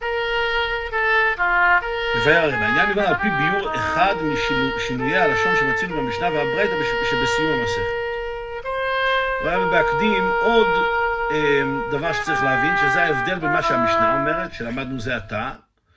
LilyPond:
\new Staff \with { instrumentName = "oboe" } { \time 4/4 \tempo 4 = 132 ais'2 a'4 f'4 | ais'4. gis'4 g'16 f'16 g'4 | dis'4 ais'2 a'4~ | a'4 ais'2.~ |
ais'2. c''4~ | c''4 ais'2.~ | ais'2~ ais'8 gis'8 g'4~ | g'4. f'8 e'2 | }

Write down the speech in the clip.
מבאר הרי בעניין יובן על פי ביור אחד משינויי הלשון שמצינו במשנה והברייתא שבסיום המסכת. אבל בהקדים עוד אה, דבר שצריך להבין, שזה ההבדל בין מה שהמשנה אומרת, שלמדנו זה עתה,